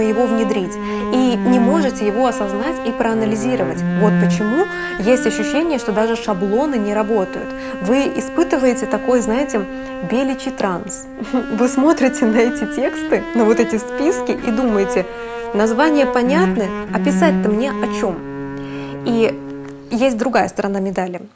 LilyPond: \new Staff \with { instrumentName = "cello" } { \time 4/4 \tempo 4 = 96 c'4 gis4 g4 c'4~ | c'4 c4 f4 f'4 | d'4 ais4 c'2~ | c'1~ |
c'2 cis'4 d'4~ | d'8 dis'8 e'4 b4 cis'8 b8 | ais4 b4 fis8 gis8 fis4 | gis4 cis2. | }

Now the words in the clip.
его внедрить и не можете его осознать и проанализировать. Вот почему есть ощущение, что даже шаблоны не работают. Вы испытываете такой, знаете, беличий транс. Вы смотрите на эти тексты, на вот эти списки и думаете, названия понятны, а писать-то мне о чем? И есть другая сторона медали—